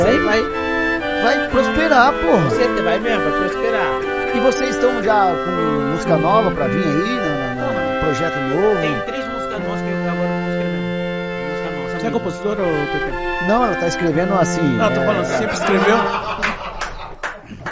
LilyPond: <<
  \new Staff \with { instrumentName = "oboe" } { \time 4/4 \tempo 4 = 119 d''4 a''4 g''4 f''4 | e''8 d''8 c''4 d''4 e''4 | g''4. f''8 e''4. f''8 | g''4 d''2 e''4~ |
e''4 d''4 e''4 f''4~ | f''1~ | f''4 g''4 a''4 g''4 | f''2. d''4 | }
  \new Staff \with { instrumentName = "clarinet" } { \time 4/4 a'2 d''4 c''4 | b'4 a'4 g'2~ | g'2. a'4 | g'8 a'8 b'4 d''4 c''4~ |
c''4 d''4 c''2~ | c''1~ | c''1~ | c''2. ais'4 | }
  \new Staff \with { instrumentName = "cello" } { \time 4/4 f'4 e'4 d'4 c'8 d'8 | e'2 d'4 c'4 | d'8 c'8 d'4 c'2~ | c'4 g'2.~ |
g'2. a'4~ | a'1~ | a'4 g'4 f'4. e'8 | a'2. g'4 | }
  \new Staff \with { instrumentName = "double bass" } { \time 4/4 d'4 c'4 b4 a4 | gis4 a4 b4 c'4 | b2 c'4 a4 | e8 f8 g4 b4 c'4~ |
c'4 b4 c'4 f4~ | f1~ | f4 e'4 f'4 c'4 | f2. g4 | }
>>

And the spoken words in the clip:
isso aí vai. Vai prosperar, Com porra. certeza, vai mesmo, vai prosperar. E vocês estão já com música nova pra vir aí, na, na- na- projeto novo? Tem três músicas nossas que eu, agora que eu tô escrevendo. Música nossa Você é mesmo. compositor ou Pepe? Não, ela tá escrevendo assim. Não, tô é, falando, você sempre escreveu?